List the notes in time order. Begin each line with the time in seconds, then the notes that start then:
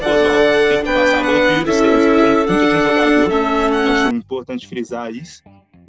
0.00 D3 A4 D5 F#5
0.81 B3 D4 B4 G5
1.23 F#5
1.63 C#4 E4 A4 E5
2.46 D4 F#5
3.29 A3 C#4 E5
3.71 F#5